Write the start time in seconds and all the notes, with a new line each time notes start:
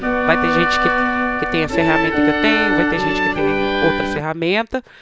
0.00 B3 F#4 D5
1.68 C#4 E4 A4 A5
2.11 D4 F#5
2.95 F#3 A5
3.35 G3 B4 G5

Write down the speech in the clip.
Vai ter gente que, que tem a ferramenta que eu tenho, vai ter gente que tem outra ferramenta,